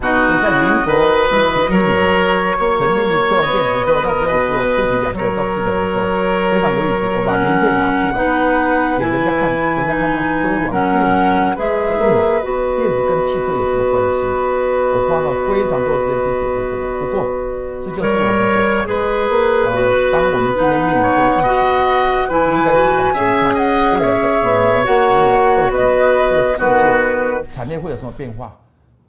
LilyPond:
<<
  \new Staff \with { instrumentName = "flute" } { \time 4/4 \tempo 4 = 70 dis''2 cis''2 | dis''2 cis''2~ | cis''8 fis''2 gis''4.~ | gis''8 fis''4 e''4 dis''4.~ |
dis''1~ | dis''1 | fis''2 gis''4. fis''8 | e''4 fis''4 dis''4 b'4 | }
  \new Staff \with { instrumentName = "oboe" } { \time 4/4 fis'4 b'4 ais'4 cis''4~ | cis''8 b'16 ais'16 b'4 ais'2~ | ais'4. b'2~ b'8~ | b'8 ais'4 b'2~ b'8~ |
b'1~ | b'4 cis''4 b'2~ | b'8 cis''8 dis''4 b'4 e''8 dis''8 | cis''2 b'4 fis'4 | }
  \new Staff \with { instrumentName = "clarinet" } { \time 4/4 dis'8 e'8 fis'2.~ | fis'1~ | fis'8 cis'4 dis'4 e'4 dis'8~ | dis'8 cis'4 gis'4 fis'4.~ |
fis'1~ | fis'4 ais'4 gis'4 fis'4 | dis'4 fis'4 e'8 fis'8 gis'4~ | gis'4 fis'2 b4 | }
  \new Staff \with { instrumentName = "bassoon" } { \time 4/4 b,8 cis8 dis8 e8 fis4 ais4 | b4 b,4 fis2~ | fis4. b4 e4.~ | e8 fis4 gis8 ais8 b4.~ |
b1~ | b4 g4 gis8 ais8 b4~ | b2 e4 cis'4~ | cis'8 b8 ais4 b4 dis4 | }
>>